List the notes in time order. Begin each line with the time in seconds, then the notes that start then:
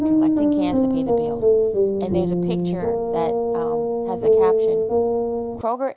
0.00 D#4
0.35 D4
0.71 C4
1.06 A#3
1.40 A3
1.74 G3
2.10 F3
2.82 A#3
4.21 A3
4.89 A#3